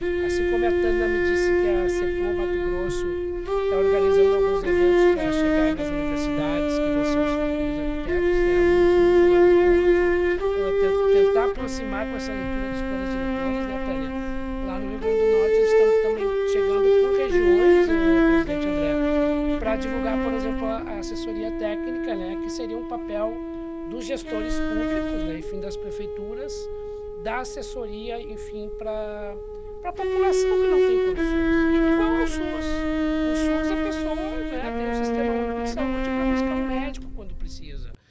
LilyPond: \new Staff \with { instrumentName = "viola" } { \time 4/4 \tempo 4 = 52 f'2. g'4 | f'8 dis'8 d'2 f'4~ | f'4 g'4 c'2~ | c'4 a'4 g'4 f'8 e'8 |
d'4 c'4 e'2~ | e'4 dis'4 gis'2~ | gis'2 fis'4 e'4 | dis'2 ais4 c'4 | }